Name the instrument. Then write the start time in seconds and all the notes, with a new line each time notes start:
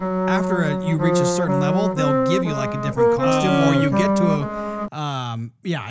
bassoon
0.00 F#3
0.98 F3
1.46 F#3
1.95 C4
2.44 G#3
2.96 A#3
3.18 C4
3.43 C#4
3.90 G3
4.39 G#3